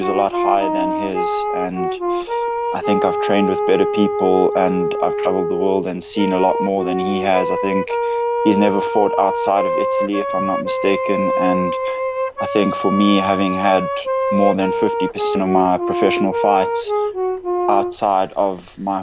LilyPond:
\new Staff \with { instrumentName = "saxophone" } { \time 4/4 \tempo 4 = 107 fis'8 f'8 dis'4 gis'4 fis'8 f'8 | ais'4 gis'2.~ | gis'2. ais'4 | fis'4 b'4 ais'2~ |
ais'4 c''4 cis''4 c''4~ | c''2 cis''2~ | cis''4 c''4 ais'4 gis'8 fis'8 | f'4 ais'4 gis'8 fis'8 f'4 | }